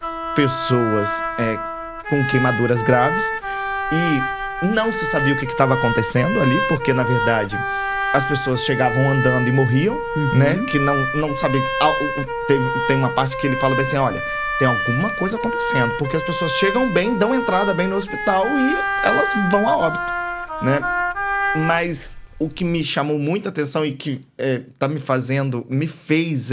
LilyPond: \new Staff \with { instrumentName = "oboe" } { \time 4/4 \tempo 4 = 88 e'2. gis'4 | a'4 g'2 a'4 | ais'4 c''4 ais'4 g'4~ | g'8 a'2 ais'4 d''8~ |
d''8 c''4. ais'4. c''8~ | c''8 d''2 ais'4 c''8~ | c''4 ais'4. gis'8 g'4~ | g'4 f'4 dis'8 f'8 g'4 | }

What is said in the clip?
pessoas é, com queimaduras graves. E não se sabia o que estava acontecendo ali, porque na verdade as pessoas chegavam andando e morriam, uhum. né? Que não, não sabe. Teve, tem uma parte que ele fala bem assim: olha, tem alguma coisa acontecendo, porque as pessoas chegam bem, dão entrada bem no hospital e elas vão a óbito, né? Mas o que me chamou muita atenção e que é, tá me fazendo, me fez